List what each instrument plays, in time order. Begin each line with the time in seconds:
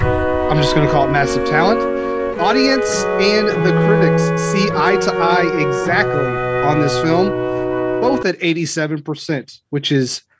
0.00 double bass B3, horn D#4, clarinet F#4, flute B4
1.16 double bass A#3, horn C#4, flute C#5
2.35 double bass G#3, horn G#4, clarinet B4, flute D#5
2.94 double bass F#3
3.54 double bass E3, flute C#5
4.70 double bass F#3, horn F#4, clarinet A#4
5.87 double bass B2, clarinet B4, flute D#5
7.07 horn D#4, clarinet F#4, flute B4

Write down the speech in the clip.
I'm just going to call it massive talent. Audience and the critics see eye to eye exactly on this film, both at 87%, which is